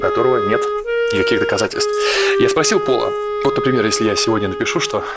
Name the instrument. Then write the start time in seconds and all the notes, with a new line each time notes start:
clarinet
0.00 G#4
0.84 A#4
1.71 G#4
2.14 G4
2.56 G#4